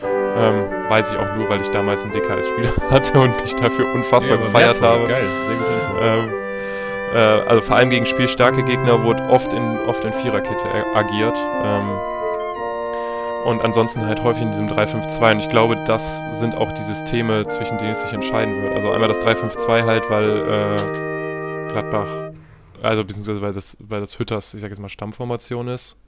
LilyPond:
<<
  \new Staff \with { instrumentName = "trumpet" } { \time 4/4 \tempo 4 = 86 g'4 a'4 b'4 c''4 | d''4 e''4 d''4 e''4 | f''8 e''8 d''2 e''4 | c''4 g''2 a''4~ |
a''4 b''8. c'''16 ais''2 | g''1~ | g''4 f''4 dis''2 | d''4 dis''2. | }
  \new Staff \with { instrumentName = "horn" } { \time 4/4 d'2 g'4 fis'4 | g'1 | a'4 b'2 c''4 | g'4 c''2. |
d''4 dis''4 d''2 | ais'1~ | ais'4. gis'8 g'4 f'4 | ais'1 | }
  \new Staff \with { instrumentName = "trombone" } { \time 4/4 b4 d'2 c'4 | d'4 c'4 g4 c'4~ | c'4 g'2. | e'4. f'8 g'8 e'8 f'4~ |
f'1 | dis'1~ | dis'4 d'4 dis'4 c'4 | f'4 g'2. | }
  \new Staff \with { instrumentName = "tuba" } { \time 4/4 g4 fis4 g4 a4 | b4 c'4 b4 c'4 | a4 g2 c'4 | c4 c'8 d'8 e'8 c'8 f'8 e'8 |
d'8 c'8 ais8 a8 ais2 | dis1~ | dis4 ais4 c'4 a4 | ais4 dis2. | }
>>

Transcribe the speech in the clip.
Ähm, weiß ich auch nur, weil ich damals einen Dicker als Spieler hatte und mich dafür unfassbar ja, gefeiert wertvoll. habe. Geil, sehr gute Info. Ähm, äh, also vor allem gegen spielstarke Gegner wurde oft in, oft in Viererkette agiert. Ähm, Und ansonsten halt häufig in diesem 3-5-2. Und ich glaube, das sind auch die Systeme, zwischen denen es sich entscheiden wird. Also einmal das 3-5-2 halt, weil äh, Gladbach, also beziehungsweise weil das, weil das Hütters, ich sag jetzt mal, Stammformation ist.